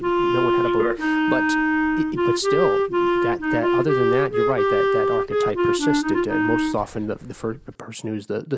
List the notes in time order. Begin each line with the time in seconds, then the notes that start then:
0.00 F4
0.97 D#4
2.14 F4
2.41 G4
2.89 F4
3.38 D#4
3.60 F4
3.86 G4
4.30 G#4
4.54 G4
5.28 G#4
5.54 F4
5.78 D4
6.01 D#4
6.14 F4
6.26 D#4